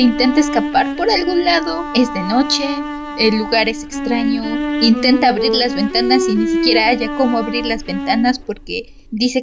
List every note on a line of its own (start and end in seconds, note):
0.00 0.72 D4
0.72 0.95 C#4
0.95 3.90 D4
3.91 4.40 C#4
4.43 4.92 D4
4.92 5.35 B3
5.35 5.60 A3
5.66 5.90 C#4
5.90 6.35 F#4
6.35 6.83 E4
6.83 7.81 D4
7.86 8.35 C#4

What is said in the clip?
intenta escapar por algún lado. Es de noche, el lugar es extraño, intenta abrir las ventanas y ni siquiera haya cómo abrir las ventanas porque dice